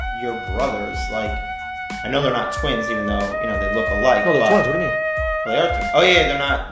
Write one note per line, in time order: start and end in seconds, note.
0.00 2.18 F#5
2.22 3.30 D5
3.30 5.46 D#5
5.46 6.55 F5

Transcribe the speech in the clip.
your brothers. Like, I know they're not twins, even though you know they look alike. No, the but, twins. What do you mean? Oh, they are two. Oh yeah, they're not.